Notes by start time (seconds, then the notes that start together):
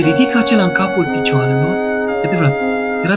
0.00 A#3 C#4 C#5 F#5
1.02 C4 D#4 G#4
2.07 C#4 F5
2.59 C4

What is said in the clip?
ridică acela în capul picioarelor, e adevărat, era